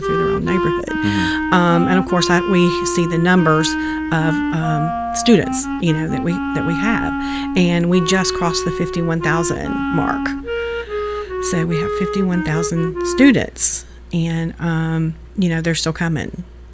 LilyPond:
\new Staff \with { instrumentName = "clarinet" } { \time 4/4 \tempo 4 = 144 g'4 f'4 dis'2 | c'4 f'2. | dis'2 d'4 ais4~ | ais4 c'8 cis'8 dis'8 c'8 cis'4~ |
cis'2. fis'4~ | fis'2 f'4 cis'4~ | cis'4 ais'4 gis'4 fis'4 | gis'4. dis'8 gis'8 fis'8 f'4 | }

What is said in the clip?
through their own neighborhood. Um, and of course, I, we see the numbers of um, students, you know, that we that we have, and we just crossed the 51,000 mark. So we have 51,000 students, and um, you know they're still coming,